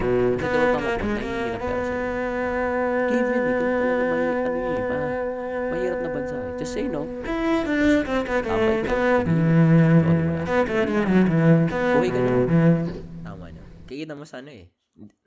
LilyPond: \new Staff \with { instrumentName = "cello" } { \time 4/4 \tempo 4 = 149 b,4 b4 ais8 gis8 ais4 | b1~ | b1~ | b1~ |
b2 e'4 d'4 | c'8 b8 a4 b4 e4~ | e2 b8 a8 gis8 fis8 | e4 b4 b,4 e4 | }